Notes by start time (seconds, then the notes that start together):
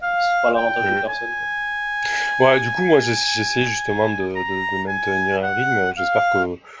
0.00 F5
0.54 G5
1.06 G#5
4.34 A#5
4.86 G#5
5.40 F#5
5.95 F5